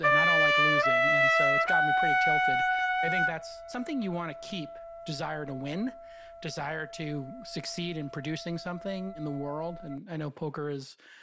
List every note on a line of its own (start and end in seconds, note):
0.02 0.83 D5
0.83 1.66 E5
1.67 3.33 F#5
3.33 9.98 E5